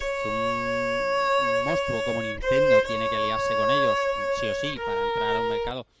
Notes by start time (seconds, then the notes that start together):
0.00 C#5
2.42 C5
2.85 C#5
4.76 A#4